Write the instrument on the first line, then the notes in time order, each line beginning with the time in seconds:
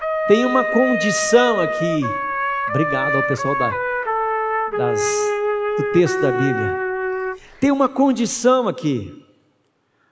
trumpet
0.00 D#5
2.01 C#5
2.68 D5
3.37 C#5
3.71 B4
4.05 A4
4.72 G#4
6.04 F#4